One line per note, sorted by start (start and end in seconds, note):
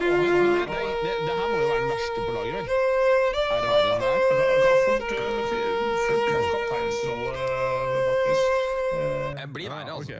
0.00 0.67 F4
0.67 2.67 A#4
2.67 3.33 C5
3.33 3.99 D5
3.99 4.99 C5
4.99 7.33 A#4
7.34 9.33 C5